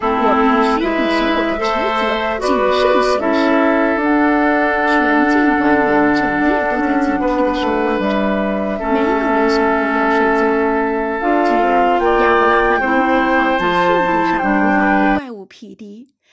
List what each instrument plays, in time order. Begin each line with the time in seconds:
0.00 bassoon A3, clarinet C4, oboe E4, flute A4
0.79 bassoon G#3, clarinet E4, oboe B4, flute E5
1.57 bassoon A3, clarinet A4, oboe C5
2.38 bassoon B3, clarinet F#4, oboe B4, flute D5
3.18 bassoon C#4, clarinet E4, oboe A4, flute E5
3.96 bassoon D4
4.02 clarinet D4, flute F#5
5.59 bassoon D3
6.39 bassoon D4
6.79 bassoon C#4
7.19 bassoon B3, oboe B4
7.61 bassoon A3
7.99 bassoon G3, flute E5
8.79 bassoon A3, clarinet C#4, oboe A4
11.20 bassoon D4, clarinet F4, flute F5
11.61 bassoon C4
11.99 bassoon A#3, oboe D5, flute G5
12.79 bassoon C4, clarinet E4, oboe C5
13.58 bassoon F3, clarinet F4, flute A5
14.03 clarinet E4
14.38 bassoon G3, clarinet D4, flute G5
14.80 oboe B4